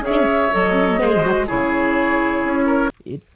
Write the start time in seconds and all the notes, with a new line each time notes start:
0.00 C#4 G#4 C#5 E5
0.52 F#3 A4 D#5
0.99 G#3 G#4 C5
1.21 F#4
1.46 C#3 E4 G#4 C#5
2.44 C#4
2.66 A#4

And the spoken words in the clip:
think we may have time. It